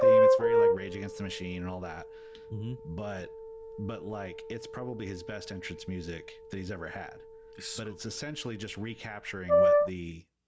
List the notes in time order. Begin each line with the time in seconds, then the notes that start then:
0.00 C5
0.40 A#4
0.78 A4
9.48 D5